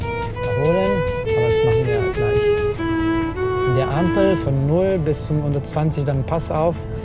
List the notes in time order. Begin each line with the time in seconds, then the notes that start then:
0.00 A#4
0.35 B4
1.24 A4
1.85 G#4
1.98 F#4
2.15 G#4
2.78 E4
3.35 F#4
3.94 E4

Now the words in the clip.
erholen, aber das machen wir gleich. An der Ampel von 0 bis zum 120, dann pass auf,